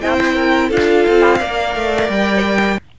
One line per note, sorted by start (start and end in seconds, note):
0.00 0.71 C4
0.00 0.71 E4
0.00 0.34 C5
0.00 0.70 G5
0.34 0.68 A#4
0.68 1.06 D4
0.68 1.39 F4
0.68 1.38 A4
0.68 2.10 F5
1.08 1.42 C4
1.38 1.75 A#3
1.38 2.78 A#4
1.38 2.78 D5
1.75 2.08 A3
2.08 2.78 G3
2.08 2.78 G5